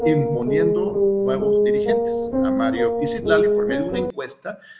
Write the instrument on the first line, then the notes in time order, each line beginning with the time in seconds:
tuba
0.00 A#3
0.45 G#3
0.93 G3
1.39 G#3
1.85 A#3
2.32 C4
2.76 A#3
3.24 G#3
3.68 C#4
3.92 B3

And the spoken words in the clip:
imponiendo nuevos dirigentes a Mario Isitlali por medio de una encuesta